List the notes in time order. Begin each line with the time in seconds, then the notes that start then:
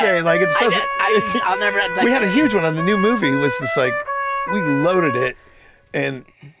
0.00 E5
0.26 D5
0.63 C#5
1.50 B4
2.77 C#5
3.21 B4
3.61 E5
3.83 D5
4.06 C#5
4.47 B4
4.89 C#5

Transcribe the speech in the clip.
saying, like, it's. I, doesn't- did- I just, I'll never. Like, we had a huge one on the new movie. It was just like we loaded it, and